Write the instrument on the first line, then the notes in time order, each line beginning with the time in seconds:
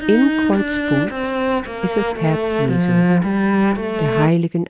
cello
0.00 D#4
0.55 D4
1.10 C4
1.66 A#3
2.15 A3
2.68 F3
3.23 G3
3.75 A3